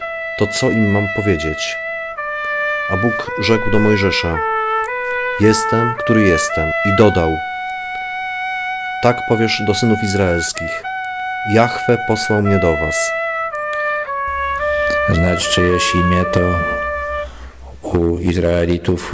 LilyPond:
\new Staff \with { instrumentName = "trumpet" } { \time 4/4 \tempo 4 = 111 e''1 | d''2 b'2 | a'4 b'4 a'4 d''4 | e''4 fis''2.~ |
fis''2.~ fis''8 e''8 | fis''2. e''4~ | e''4 d''4 cis''4 d''4 | e''8 d''8 cis''4 d''2 | }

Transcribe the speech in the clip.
to co im mam powiedzieć? A Bóg rzekł do Mojżesza: Jestem, który jestem. I dodał: Tak powiesz do synów izraelskich: Jahwe posłał mnie do was. Znać czyjeś imię to u Izraelitów